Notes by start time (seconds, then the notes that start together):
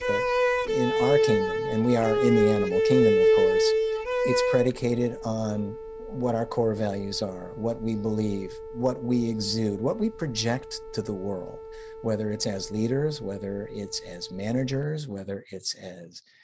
0.00 B4
0.66 A4
2.03 G#4
2.70 A4
4.04 B4
4.71 A4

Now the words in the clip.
But in our kingdom, and we are in the animal kingdom, of course, it's predicated on what our core values are, what we believe, what we exude, what we project to the world, whether it's as leaders, whether it's as managers, whether it's as